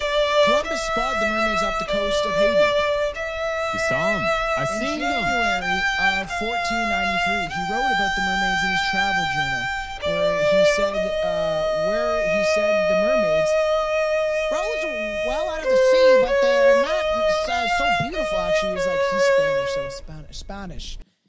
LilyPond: \new Staff \with { instrumentName = "violin" } { \time 4/4 \tempo 4 = 96 d''4 e''2 d''4~ | d''4 e''2. | f''4 g''4 f''2 | g''1 |
d''4. dis''2~ dis''8~ | dis''1~ | dis''4 c''4 cis''4 dis''4 | f''4 dis''4 cis''2 | }